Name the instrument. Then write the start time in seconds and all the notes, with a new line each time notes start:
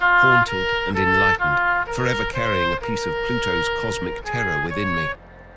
oboe
0.00 F4
0.46 A#4
0.94 A4
1.38 F4
1.86 A#4
2.33 C5
2.81 A#4
4.24 G#4
4.69 C#5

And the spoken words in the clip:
haunted and enlightened, forever carrying a piece of Pluto's cosmic terror within me.